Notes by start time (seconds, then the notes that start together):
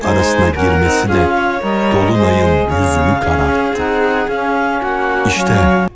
0.00 G#3 D#4 C5 G#5
0.52 A#3 C#4 A#4 F#5
0.82 C4 D#4
1.06 C#4 F4 G#4 F5
1.36 C#5
1.61 G3 A#4 D#5
2.13 G#3 G#4 C5
2.69 C#3 C#5 F5
3.20 C#4 G#4
3.73 C4 D#4 F#5
4.27 C#4 F5
4.81 A#3 F#4 F#5
5.35 F#3 C#5 F5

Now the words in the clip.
arasına girmesi de dolunayın yüzünü kararttı. İşte